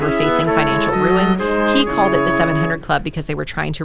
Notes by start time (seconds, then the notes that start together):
0.00 C#4 E4 G#4 E5
0.22 B3
0.45 A3 A4 C#5
0.69 G#3
0.91 F#3 F#4 D#5
1.38 G#3 D#4 G#4 C5
1.85 C#3 E4 C#5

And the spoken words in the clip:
were facing financial ruin. He called it the 700 Club because they were trying to